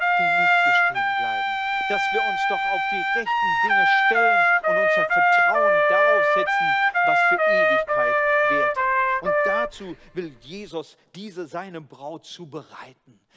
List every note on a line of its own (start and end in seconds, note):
0.00 0.92 F5
0.94 3.25 G5
3.25 3.69 A#5
3.69 4.14 G5
4.14 4.60 F5
4.63 5.09 D#5
5.09 5.54 F5
5.54 6.46 D5
6.46 6.92 G5
6.93 7.38 F5
7.38 7.84 D#5
7.88 8.75 D5
8.75 9.22 C5
9.25 9.71 D5